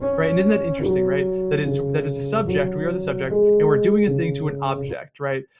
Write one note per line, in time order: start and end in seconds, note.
0.00 0.83 C#4
0.83 1.64 F#3
1.64 2.47 C#3
2.47 3.29 F#3
3.30 4.07 G#3
4.07 4.89 C#3